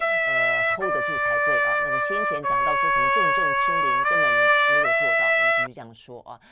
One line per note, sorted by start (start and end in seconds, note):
0.00 0.80 E5
0.80 2.42 D5
2.42 4.04 C#5
4.04 4.84 D5
4.84 5.65 E5